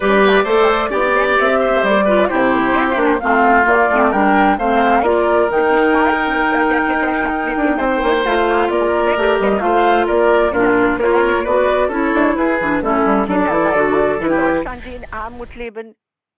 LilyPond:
<<
  \new Staff \with { instrumentName = "flute" } { \time 4/4 \tempo 4 = 131 d''2. e''4 | d''4 c''2 f''4 | d''4 g''4 f''4 d''4 | g''1~ |
g''2 f''4 d''4~ | d''8 dis''8 f''4 d''4 ais'4 | cis''4 d''4 cis''4 b'4 | a'4 d''2 b'4 | }
  \new Staff \with { instrumentName = "oboe" } { \time 4/4 b'4 c''4 d''4. c''8~ | c''8 b'8 g'2 f'4~ | f'4 ais'4 c''4 ais'4~ | ais'1~ |
ais'4 c''2 ais'4~ | ais'4 c''4 ais'4 f'4 | ais'4 b'4 a'4 gis'4 | e'4 a'2~ a'16 g'8. | }
  \new Staff \with { instrumentName = "clarinet" } { \time 4/4 g'4 a'4 g'2~ | g'8 f'8 e'4. d'8 c'4 | ais8 c'8 d'4 c'4 f'4 | dis'1~ |
dis'2 f'2 | g'4 f'2 d'4 | f'4 fis'4 e'4. d'8 | cis'4 d'8 e'8 fis'4 e'4 | }
  \new Staff \with { instrumentName = "bassoon" } { \time 4/4 g4 a4 b4 c'4 | g4 c4 c'8 ais8 a4 | ais8 a8 g4 a4 ais4 | dis2. dis'4~ |
dis'8 d'8 c'8 ais8 a4 ais4 | a8 g8 a4 ais4 ais,4 | ais4 b4 cis'8 d'8 e'8 e8 | a8 g8 fis8 e8 d4 e4 | }
>>